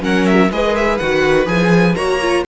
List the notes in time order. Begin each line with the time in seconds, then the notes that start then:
0.00 F#3 C#4 A#4 F#5
0.26 E5
0.50 G#3 G#4 B4 D#5
0.75 E5
0.97 D#3 F#4 F#5
1.46 F3 G#4 G#5
1.95 A#3 F#4 C#5 A#5
2.21 F4